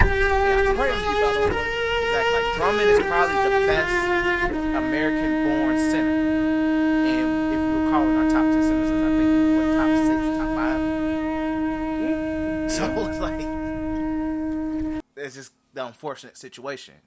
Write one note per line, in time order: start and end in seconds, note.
0.00 0.75 G4
0.75 1.50 G#4
1.50 2.61 A#4
2.61 2.99 G#4
3.00 3.75 G4
3.75 4.50 F4
4.51 15.00 D#4